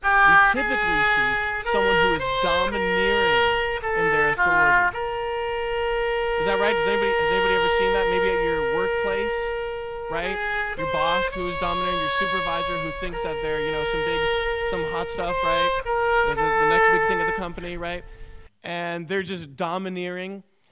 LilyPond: \new Staff \with { instrumentName = "oboe" } { \time 4/4 \tempo 4 = 110 g'4 gis'2 ais'4 | c''4 ais'2 a'4 | f'4 ais'2.~ | ais'1~ |
ais'2~ ais'8. gis'4 c''16~ | c''8. cis''2.~ cis''16 | ais'1 | c''4 ais'4 a'2 | }